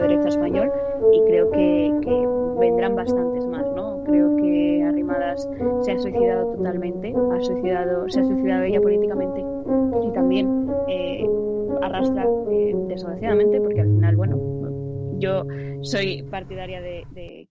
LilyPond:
\new Staff \with { instrumentName = "tuba" } { \time 4/4 \tempo 4 = 118 d'4 cis'4 a4 d'4 | b4 ais4 b4 cis'4 | d'2 cis'4 b4 | ais4 fis4 b4 fis'4 |
c'4 gis4 cis'4 c'8 ais8 | c'4 cis'4 gis4 cis'8 c'8 | ais8 gis8 fis4 gis4 gis,4 | cis1 | }